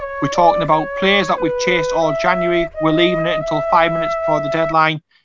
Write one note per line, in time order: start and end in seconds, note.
0.00 0.33 C#5
0.33 0.67 D5
0.69 1.37 C#5
1.37 2.01 B4
2.01 2.68 E5
2.74 3.40 D#5
3.40 4.73 E5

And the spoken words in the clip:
We're talking about players that we've chased all January. We're leaving it until five minutes before the deadline